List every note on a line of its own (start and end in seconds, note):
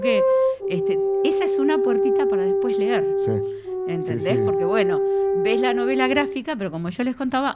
0.00 0.56 C5
0.60 3.64 G4
3.64 4.18 F#4
4.18 6.40 G4